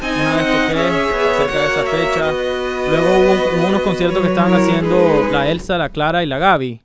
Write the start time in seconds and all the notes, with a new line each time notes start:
0.00 C4 D#4 D#5 G#5
0.37 F#5
0.71 C#4 G#4 C#5 E5
1.11 B3
1.47 A#3 F#4 F#5
1.85 E5
2.22 B3 B4 D#5
4.08 F#3 C#5
4.43 E4 A#4
4.80 G#3 D#4 G#4 B4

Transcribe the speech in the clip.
Una vez toqué cerca de esa fecha. Luego hubo, un- hubo unos conciertos que estaban haciendo la Elsa, la Clara y la Gaby.